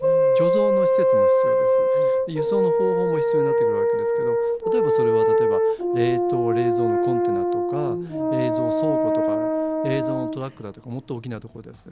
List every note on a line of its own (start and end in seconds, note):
0.00 2.31 C5
2.35 4.62 A#4
4.62 5.77 A4
5.79 8.09 F4
8.09 10.40 D#4